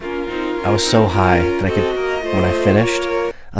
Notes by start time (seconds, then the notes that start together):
0.00 A#3 C#4 F4 A#4
0.27 C4 D#4
0.56 C#4 F4
0.81 C4 D#4
1.10 C#4 F4 A#4
1.65 C4 F#4 A4 D#5
1.95 A#3 A#4
2.21 A3 F4 C5
2.76 A#3 A#4 C#5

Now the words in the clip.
I was so high that I could when I finished, I